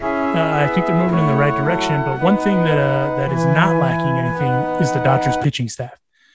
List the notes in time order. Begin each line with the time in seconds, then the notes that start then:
0.00 C#4 E4 G#4 E5
0.54 B3
1.09 A3 C#5 F#5
1.63 F#3 A4
2.17 B3 D#4 B4
3.26 E3 E4 G#5
4.32 B3 D#4
4.38 F#5